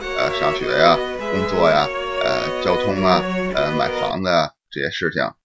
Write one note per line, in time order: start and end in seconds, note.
0.00 0.59 A#3
0.00 1.18 F#4
0.00 0.61 C#5
0.00 0.29 F#5
0.29 0.58 E5
0.59 1.18 B3
0.59 1.77 B4
0.59 1.18 D#5
1.19 1.77 G#3
1.19 1.78 G#4
1.19 1.77 E5
1.77 2.37 A#3
1.77 4.11 F#4
1.77 2.65 C#5
1.77 2.35 C#5
2.35 2.91 B3
2.35 2.94 D#5
2.65 2.95 B4
2.91 3.50 F#3
2.91 3.22 A#4
2.91 3.54 C#5
3.22 3.52 C#5
3.53 4.11 B3
3.53 3.83 B4
3.53 4.11 D#5
3.84 4.11 A#4